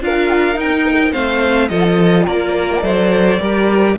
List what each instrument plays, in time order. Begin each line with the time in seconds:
0.00 cello D4, viola F4, violin A#4 F5
0.54 viola D#4, cello D#4, violin G5
1.12 cello A3, viola C4, violin C5 F5
1.68 cello F3, viola F4, violin A4 D#5
2.26 cello A#3, violin A#4 D5
2.81 cello F#3, viola A4, violin C5
3.39 cello G3, viola G4, violin A#4